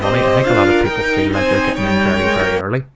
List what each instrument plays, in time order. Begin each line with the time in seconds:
0.00 cello C4, viola G4, violin C5 D#5
0.43 cello D4, viola F4, violin F5
0.65 violin A#4
0.84 cello D#4, viola D#4, violin G5
1.32 cello C4, violin C5 G#5
1.73 cello G3, violin C#5 G5
2.17 cello G#3, viola A#4
2.42 cello A#3